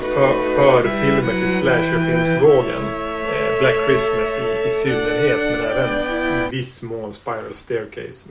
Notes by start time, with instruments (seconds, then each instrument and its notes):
0.00 cello A3, viola D#4, violin F#4 B4
0.82 cello G3, viola E4, violin B4 E5
1.22 cello F#3, violin F#5
1.64 cello E3, violin G5
2.42 cello A3, violin C#5 E5
3.25 viola A4
4.86 cello D4, violin D5 F#5
5.69 cello B3, viola D4, violin G5
6.09 viola E4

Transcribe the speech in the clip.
för, förfilmer till slasherfilmsvågen. Eh, Black Christmas i, i synnerhet men även i viss mån Spiral Staircase.